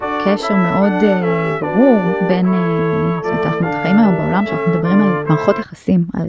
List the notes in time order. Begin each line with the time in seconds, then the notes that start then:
0.00 D4 F#4 A4 D5
0.39 C#4 E4 E5
0.80 D4 F#5
1.20 A3 C#4 E5
1.41 G4
1.61 B3 D4 F#4 D5
2.01 A#3 G4
2.43 A3 E4 A4 C#5
3.22 F3 A3 D5
3.42 E3
3.62 D3 D4 F5
4.01 G3 A#4 E5
4.43 A3 C#4 A4
4.83 D3 F4 D5
5.24 A3 E4 C5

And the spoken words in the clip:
קשר מאוד uh, ברור בין, uh, זאת אומרת, אנחנו חיים היום בעולם שאנחנו מדברים על מערכות יחסים, על